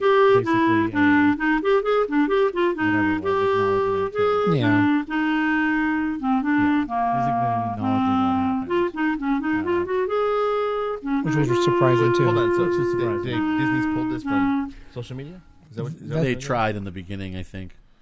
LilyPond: \new Staff \with { instrumentName = "clarinet" } { \time 4/4 \tempo 4 = 131 g'4 e'4 d'4 dis'8 g'8 | gis'8 d'8 g'8 f'8 dis'4 g'4~ | g'4 gis'4 d'4 dis'4~ | dis'4. c'8 d'4 ais4~ |
ais4 c'2 f'8 dis'8 | cis'8 dis'8 f'8 fis'8 gis'2 | cis'8 dis'8 f'2.~ | f'4 dis'2 cis'4 | }